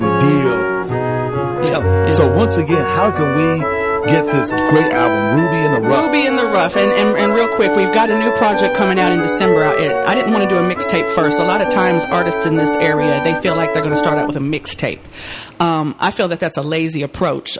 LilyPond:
<<
  \new Staff \with { instrumentName = "trumpet" } { \time 4/4 \tempo 4 = 134 cis''4 ais'4 gis'2 | fis'2 cis''4 d''4 | e''4 fis''8 g''8 a''4 g''4 | a''4 fis''2 d''4 |
e''4 fis''4 a''4 g''4 | fis''4 e''4 fis''8 e''8 d''4 | e''4 fis''4 g''2 | fis''4 g''4 e''4 fis''4 | }
  \new Staff \with { instrumentName = "horn" } { \time 4/4 gis'4 fis'2 f'4 | cis'2 ais'4 b'4 | a'2 b'2 | a'4. b'8 cis''4 b'4~ |
b'8 a'4. cis''4 b'4 | a'8 b'8 cis''2 b'4 | a'2 b'4 a'4~ | a'4 b'4 a'2 | }
  \new Staff \with { instrumentName = "trombone" } { \time 4/4 cis'2 dis'4 cis'8 b8 | ais2 fis'2 | e'4 d'8 e'8 fis'4 e'4~ | e'4 d'4 cis'4 fis'4 |
e'4 d'4 e'4 d'8 e'8 | fis'8 gis'8 a'8 g'8 fis'2 | e'4 d'2 e'4 | d'2 e'4 d'4 | }
  \new Staff \with { instrumentName = "tuba" } { \time 4/4 f4 fis4 b,4 cis4 | fis,2 fis4 b4 | cis'4 d'4 dis'4 e'4 | cis'4 d'4 ais4 b4 |
cis'4 d'4 a4 b8 cis'8 | d'4 a4 ais4 b4 | cis'4 d'4 b4 cis'4 | d'4 b4 cis'4 d'4 | }
>>